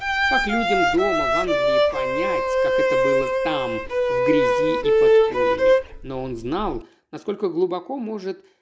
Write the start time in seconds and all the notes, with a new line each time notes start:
0.00 G5
0.48 F5
0.98 E5
1.47 D5
1.93 C5
3.89 B4
4.83 A4
5.33 B4
5.57 C5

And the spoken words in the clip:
Как людям дома в Англии понять, как это было там, в грязи и под пулями? Но он знал, насколько глубоко может